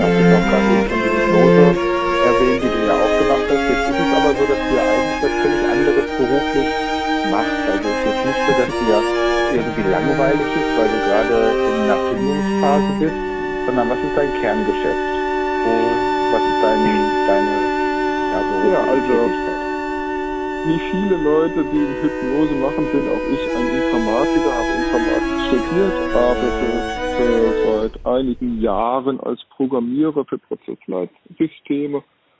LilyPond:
<<
  \new Staff \with { instrumentName = "violin" } { \time 4/4 \tempo 4 = 69 f''4 c''4 cis''4 dis''4 | f''8 g''8 gis''2 g''4~ | g''4 gis''16 g''16 gis''8 ais''8 gis''8 g''4~ | g''2 ais''4 a''4~ |
a''1~ | a''1~ | a''2. gis''4~ | gis''2 fis''2 | }
  \new Staff \with { instrumentName = "violin" } { \time 4/4 a'8 ais'8 c''8 a'8 ais'4 gis'4~ | gis'8 ais'8 c''4 ais'2~ | ais'4 c''4 d''4 ais'4~ | ais'4 dis''4 d''2~ |
d''1~ | d''1~ | d''4 b'2.~ | b'4 cis''2 b'8 a'8 | }
  \new Staff \with { instrumentName = "viola" } { \time 4/4 c'4 f'2 dis'4 | cis'4 dis'4 f'4 dis'4~ | dis'2 f'4 dis'4 | g'2. fis'4~ |
fis'1~ | fis'1~ | fis'2. e'4~ | e'2. dis'4 | }
  \new Staff \with { instrumentName = "cello" } { \time 4/4 f8 g8 a8 f8 ais4 c'4 | cis'4 c'4 d'4 dis'4~ | dis'8 d'8 c'4 ais4 dis4 | dis'8 d'8 c'4 g4 d'4~ |
d'1~ | d'1~ | d'4 dis'2 e'4~ | e'8 dis'8 cis'8 b8 a4 b4 | }
>>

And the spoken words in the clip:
hast jetzt auch gerade eben schon die Hypnose erwähnt, die du ja auch gemacht hast. Jetzt ist es aber so, dass du ja eigentlich was völlig anderes beruflich machst. Also ist jetzt nicht so, dass dir irgendwie langweilig ist, weil du gerade in einer Findungsphase bist, sondern was ist dein Kerngeschäft? Wo, was ist dein, deine ja, berufliche ja, also, Tätigkeit? Wie viele Leute, die Hypnose machen, bin auch ich ein Informatiker, habe Informatik studiert, arbeite seit einigen Jahren als Programmierer für Prozessleitsysteme,